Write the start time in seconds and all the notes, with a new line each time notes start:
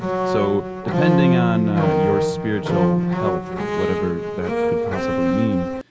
0.00 F#3
0.91 F3
1.78 D#3
2.69 F3
3.13 F#3
3.58 G#3
4.47 A#3
4.94 C4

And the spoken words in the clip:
So depending on uh, your spiritual health, whatever that could possibly mean,